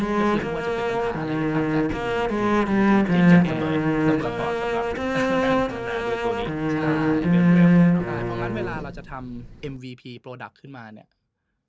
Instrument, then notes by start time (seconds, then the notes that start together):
cello
0.00 G#3
0.42 A#3
1.14 D#3
1.92 A#3
2.29 G#3
2.67 G3
3.08 F3
3.45 D#3
4.20 A#3
4.96 C4
5.70 A#3
6.46 D#3
7.24 F3
7.99 A#2